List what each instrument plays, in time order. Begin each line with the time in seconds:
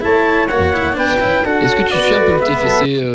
0.00 tuba A3, cello E4, flute C#5, trumpet A5
0.48 tuba A#3, cello F#4, trumpet F#5
0.73 cello E4
0.92 tuba B3, cello D4, flute B4, trumpet G5
1.20 tuba C#4, cello E4
1.43 tuba D4, cello F#4, flute A4, trumpet F#5
1.66 tuba C#4
1.90 tuba B3, flute B4, trumpet D5
2.16 tuba A3
2.39 tuba G#3, cello B3, trumpet E5
2.62 tuba F#3, flute A4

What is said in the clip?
Voilà. Ok. Est-ce que tu suis un peu le TFC